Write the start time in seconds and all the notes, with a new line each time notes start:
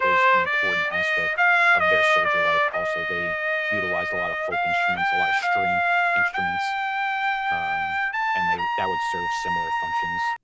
0.00 C5
0.45 D5
0.90 D#5
1.37 F5
1.80 D#5
2.24 D5
2.72 D#5
4.51 F5
4.96 G5
5.42 F5
6.33 G5
8.12 A5
8.58 A#5